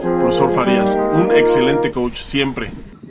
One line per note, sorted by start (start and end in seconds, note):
0.00 0.64 F3
0.00 0.32 C4
0.00 0.64 F4
0.00 0.63 G#4
0.32 0.48 A#3
0.48 0.64 G#3
0.63 0.95 G3
0.63 1.93 A#3
0.63 1.93 D#4
0.63 1.26 G4
0.96 1.28 G#3
1.26 1.92 A#3
1.26 1.89 F4